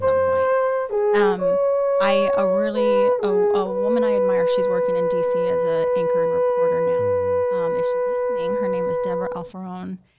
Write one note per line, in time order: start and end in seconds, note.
0.00 0.89 C5
0.89 1.35 G#4
1.38 2.74 C#5
2.74 3.19 B4
3.19 3.64 G#4
3.65 9.52 B4